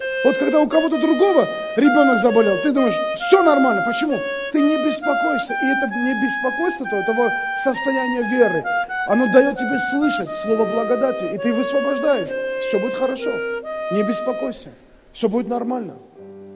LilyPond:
\new Staff \with { instrumentName = "clarinet" } { \time 4/4 \tempo 4 = 132 c''4. cis''8 dis''2 | f''4 cis''4 dis''4 f''4~ | f''4 cis''4 dis''4 f''4 | g''4 gis''2 g''4~ |
g''4 ais''4 gis''4 f''8 fis''8 | gis''4 fis''4 f''8 dis''4.~ | dis''4 cis''2 c''4~ | c''4 ais'4 dis''2 | }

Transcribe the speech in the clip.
Вот когда у кого-то другого ребенок заболел, ты думаешь, все нормально. Почему? Ты не беспокойся. И это не беспокойство, то это состояние веры. Оно дает тебе слышать слово благодати, и ты высвобождаешь. Все будет хорошо. Не беспокойся. Все будет нормально.